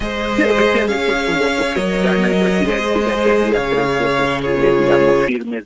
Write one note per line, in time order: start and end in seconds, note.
0.00 0.88 G#3
0.00 1.75 G#4
0.00 0.88 C5
0.00 0.87 D#5
0.87 1.76 C#4
0.87 2.64 C#5
0.87 1.75 F5
1.75 2.64 F#3
1.75 2.64 A#4
1.75 3.51 D#5
2.65 3.54 G#3
2.65 4.44 G#4
2.65 3.54 C5
3.52 5.29 C#3
3.52 4.41 C#5
3.52 4.40 F5
4.41 5.29 F4
4.41 5.29 G#4
4.41 5.29 C#5